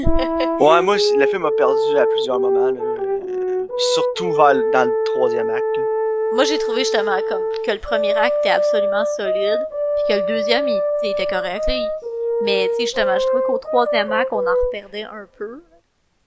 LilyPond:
\new Staff \with { instrumentName = "horn" } { \time 4/4 \tempo 4 = 130 e'4. fis'8 gis'4 a'4~ | a'4 g'4 a'8 g'8 fis'4 | b'4 a'2.~ | a'1~ |
a'4 d''2. | dis''4 d''2.~ | d''4 dis''4 ais'2 | c''4. dis''8 d''8 c''8 b'4 | }